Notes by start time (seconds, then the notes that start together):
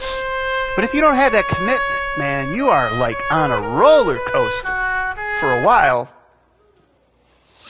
0.00 C5
1.03 C#5
2.57 D#5
3.10 C#5
3.35 B4
3.61 A#4
4.14 B4
4.63 F#4
5.16 G#4
5.69 F#4